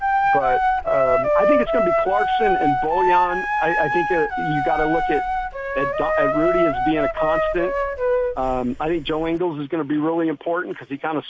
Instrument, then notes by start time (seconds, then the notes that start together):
flute
0.00 G5
0.40 F#5
0.84 E5
1.23 D5
1.65 E5
2.05 F#5
2.89 A5
3.28 G#5
4.29 F#5
5.52 C#5
5.92 D#5
6.32 E5
6.72 F#5
6.94 E5
7.15 D#5
7.56 C#5
7.97 B4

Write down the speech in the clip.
But um, I think it's going to be Clarkson and Bojan. I, I think uh, you got to look at, at at Rudy as being a constant. Um, I think Joe Ingles is going to be really important because he kind of